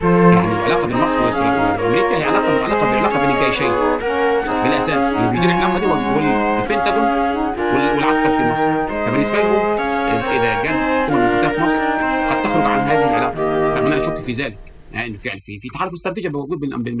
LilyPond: <<
  \new Staff \with { instrumentName = "flute" } { \time 4/4 \tempo 4 = 135 c''4 cis''4 dis''4 f''4 | cis''4 dis''2 f''8 dis''8 | cis''4 fis''2 f''8 fis''8 | gis''4 fis''2 f''4~ |
f''8 fis''8 gis''4 g''2 | dis''2 f''4 g''4 | gis''4 f''4 g''2 | f''2 dis''2 | }
  \new Staff \with { instrumentName = "viola" } { \time 4/4 a'4 ais'4 gis'2 | ais'4 gis'8 ais'8 c''4 cis''4 | gis'4 ais'4 gis'2 | cis''2 c''4 gis'4~ |
gis'4 ais'2. | c''2 cis''2 | c''4 ais'2 c''4~ | c''4 ais'8 gis'8 g'2 | }
  \new Staff \with { instrumentName = "saxophone" } { \time 4/4 f'2 dis'4 cis'8 dis'8 | f'4 dis'4 gis'2 | f'8 dis'8 cis'4 dis'4 cis'8 dis'8 | f'4 dis'8 cis'8 dis'4 cis'4~ |
cis'8 dis'8 f'4 dis'2~ | dis'4 gis'2 ais'4 | dis'4 f'4 dis'2~ | dis'4 d'4 ais2 | }
  \new Staff \with { instrumentName = "cello" } { \time 4/4 f4 ais4 c'4 cis'4 | ais4 c'4 gis4 cis'4 | b4 ais4 c'4 cis'4 | f8 fis8 gis2 cis'4~ |
cis'4 d'4 dis'4 dis4 | gis2 cis'4 c'16 ais8. | c'4 d'4 dis'8 d'8 c'8 ais8 | gis4 ais4 dis2 | }
>>